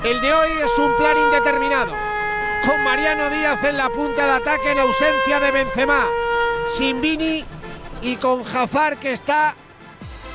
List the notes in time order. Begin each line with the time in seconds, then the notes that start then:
0.00 D#5
0.62 A#4
1.90 G#4
3.83 A#4
4.48 C5
5.80 A#4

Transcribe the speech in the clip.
El de hoy es un plan indeterminado. Con Mariano Díaz en la punta de ataque en ausencia de Benzema. Sin Vini y con Hazard que está